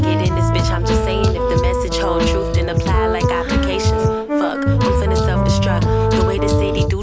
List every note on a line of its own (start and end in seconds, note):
0.00 0.27 D#4
0.27 0.80 E4
0.81 1.34 A3
1.34 1.86 B3
1.86 2.91 E3
2.91 3.17 A3
3.18 3.45 B3
3.45 3.70 C#4
3.70 4.23 A3
4.28 4.51 D4
4.51 4.76 C#4
4.76 5.03 B3
5.05 5.31 A3
5.31 5.82 G3
5.82 6.35 A3
6.35 6.88 D3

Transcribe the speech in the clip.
get in this bitch. I'm just saying, if the message hold truth, then apply like applications. Fuck, I'm finna self-destruct. The way the city do